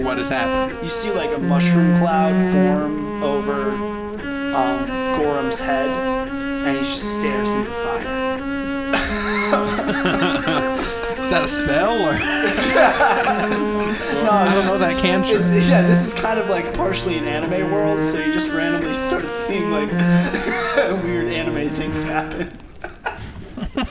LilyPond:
\new Staff \with { instrumentName = "cello" } { \time 4/4 \tempo 4 = 86 cis'8 c'8 ais4 f4 fis4 | gis2 cis'4 c'8 ais8 | c'4 cis'4 gis4 ais8 c'8 | cis'4 gis4 cis'4 c'8 ais8 |
c'8 d'8 dis'8 d'8 c'8 ais8 gis4 | ais8 g8 c'4 f4 ais4 | ais,4 dis4 dis'8 d'8 c'8 ais8 | gis8 f8 ais4 ais,4 dis4 | }